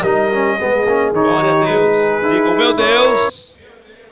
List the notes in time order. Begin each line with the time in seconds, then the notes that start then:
0.00 G3 D#4 A#4 D#5
0.32 C#4
0.58 G#3 B3 G#4
0.86 A#3 C#4
1.12 D#3 D#4 C#5
1.39 G4
1.65 G#3 G#4 B4
2.21 D#4 E4
2.77 C#4 A#4 C#5